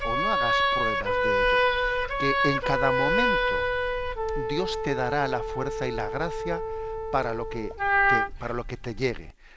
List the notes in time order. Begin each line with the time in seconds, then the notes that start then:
0.00 C#5
1.04 B4
2.09 C#5
2.62 B4
4.15 A4
7.77 G4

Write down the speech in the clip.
o no hagas pruebas de ello, que en cada momento Dios te dará la fuerza y la gracia para lo que te, para lo que te llegue.